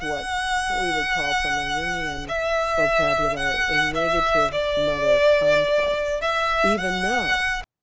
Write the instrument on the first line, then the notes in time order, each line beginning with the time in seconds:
violin
0.00 F#5
2.28 E5
3.36 F#5
3.94 E5
4.52 D5
6.21 E5
6.77 F#5